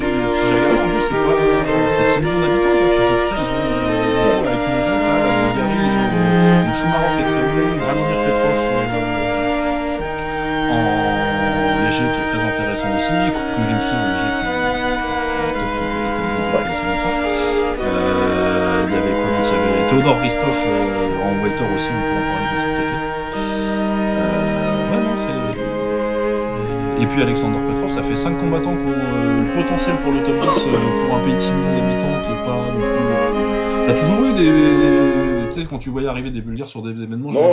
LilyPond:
<<
  \new Staff \with { instrumentName = "violin" } { \time 4/4 \tempo 4 = 54 ais'4. c''8 d''4 dis''4 | f''4 g''2 f''4~ | f''4 g''2~ g''8 f''8 | fis''2 f''2 |
dis''4 f''2 g''4~ | g''4 dis''2 c''4 | f''1 | dis''4. cis''8 dis''4 cis''4 | }
  \new Staff \with { instrumentName = "violin" } { \time 4/4 f'4 g'8 a'8 ais'4. a'8 | ais'4. gis'8 ais'8 g'8 c''4 | ais'1~ | ais'4 b'2 ais'8 gis'8 |
fis'4 b'4 ais'2~ | ais'2. gis'4~ | gis'2. ais'4~ | ais'4 gis'2. | }
  \new Staff \with { instrumentName = "viola" } { \time 4/4 d'4 dis'4 f'4 dis'4 | d'4 dis'2. | d'4 dis'2.~ | dis'2. d'4 |
dis'2 d'4 dis'4~ | dis'1 | cis'1~ | cis'4. c'16 ais16 c'4 f'4 | }
  \new Staff \with { instrumentName = "cello" } { \time 4/4 ais4 dis4 ais4 c'4 | ais8 gis8 g8 f8 dis4 gis4 | ais4 dis2 dis'4 | cis'4 b8 ais8 gis4 ais4 |
b8 ais8 gis4 ais4 dis4~ | dis4 g2 gis4 | cis2 cis'8 c'8 ais8 gis8 | fis4 gis2 cis4 | }
>>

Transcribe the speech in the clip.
Puis j'ai regardé, en plus, c'est pas, c'est 6 millions d'habitants, quoi. Tu fais putain, ils ont, du Ouais. coup, avec mon compte là, la Bulgarie, ils ont donc Shumarov qui est très bon, Dragomir Petrov en léger qui est très intéressant aussi, Koprivilenski en léger qui est euh, bon, un top de, établi depuis Ouais. assez longtemps. Euh, Il y avait quoi d'autre? Il y avait Théodore Ristov euh, en welter aussi, on peut en parler dans cette KT. Euh, ouais, non, c'est. Et puis Alexander Petrov, ça fait 5 combattants qui ont euh, le potentiel pour le top 10 euh, pour un pays de 6 millions d'habitants qui est pas non plus. euh, T'as toujours eu des. Tu sais, quand tu voyais arriver des Bulgares sur des événements,